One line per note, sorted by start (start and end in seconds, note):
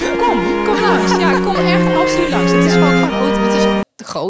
0.00 0.37 A#3
0.00 1.53 C#4
0.00 0.76 F4
0.00 1.53 A#4
0.40 0.77 G#3
0.77 1.54 F#3
0.77 2.31 F#4
1.53 1.93 F3
1.53 2.30 D#4
1.53 2.30 C5
1.96 2.29 D#3
2.29 3.06 F3
2.29 2.70 C#4
2.29 3.07 G#4
2.29 2.68 C#5
2.69 3.09 C4
2.69 3.08 F5
3.07 3.83 G3
3.07 3.83 A#3
3.07 3.83 A#4
3.07 3.83 D#5